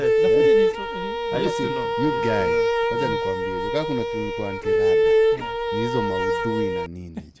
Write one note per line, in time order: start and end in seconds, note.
0.00 0.73 A4
0.73 4.62 A#4
4.64 5.38 A4
5.39 6.86 A#4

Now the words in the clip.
Eh. lafudhi ni, you guy. know. Wacha nikwambie jo kaa kuna kitu nilikuwa antirada yeah. ni hizo maudhui na nini